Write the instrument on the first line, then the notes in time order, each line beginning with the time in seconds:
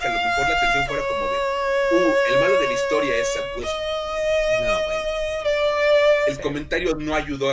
violin
0.00 F5
0.88 C#5
3.62 D#5
5.44 D5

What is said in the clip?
que a lo mejor la atención fuera como de, uh, el malo de la historia es Zach Wilson. No, bueno. El comentario no ayudó